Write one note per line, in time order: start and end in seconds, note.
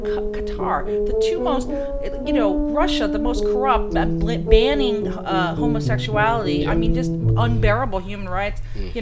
0.00 0.56 G#3
0.58 0.84 F#3
0.84 1.11 G#3
1.11 1.37 A3
1.37 1.65 B3
1.68 2.24 C#4
2.24 3.35 D4
3.35 3.90 G#3
3.90 4.45 E3
4.46 4.73 A3
4.73 5.01 G#3
5.01 5.28 F#3
5.28 5.55 E3
5.56 5.83 D3
5.83 6.11 B2
6.12 6.40 C#3
6.43 6.69 D3
6.69 7.21 E3
7.21 7.77 A2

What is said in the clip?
Q- Qatar, the two most. You know, Russia, the most corrupt, uh, banning uh, homosexuality. Yeah. I mean, just unbearable human rights. You